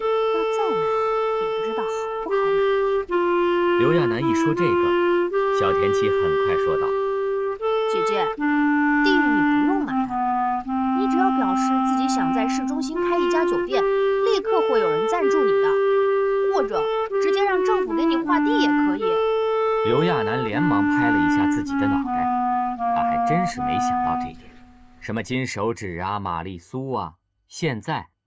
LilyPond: \new Staff \with { instrumentName = "clarinet" } { \time 4/4 \tempo 4 = 79 a'2. g'4 | f'4. e'8 f'4 g'4~ | g'2 a'4 d'4~ | d'4 c'16 b8. c'2~ |
c'4 f'4 g'4 a'4 | g'2 a'8 g'8 fis'8 e'8 | d'4 a'2 d'4~ | d'8 cis'8 b4 ais4 b4 | }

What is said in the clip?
要再买也不知道好不好买。刘亚楠一说这个，小田七很快说道：“姐姐，地你不用买，你只要表示自己想在市中心开一家酒店，立刻会有人赞助你的，或者直接让政府给你划地也可以。”刘亚楠连忙拍了一下自己的脑袋，他还真是没想到这点。什么金手指啊，玛丽苏啊，现在